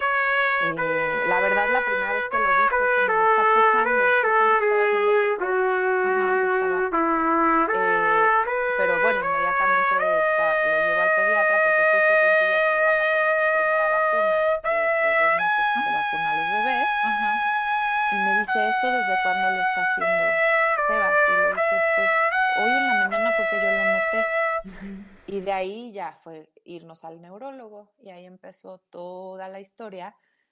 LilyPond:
\new Staff \with { instrumentName = "trumpet" } { \time 4/4 \tempo 4 = 78 cis''4 b'2 cis''8 b'8 | a'4 b'8 a'8 gis'4 fis'4~ | fis'4 e'4 a'4 b'4 | cis''4 dis''2.~ |
dis''2. e''4 | gis''1 | fis''2 e''4 d''4 | e''4 fis''4 e''2 | }